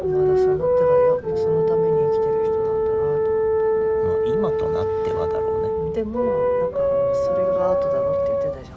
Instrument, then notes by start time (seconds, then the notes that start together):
horn
0.00 F#4
0.59 B4
1.23 A4
6.13 B4
6.72 C#5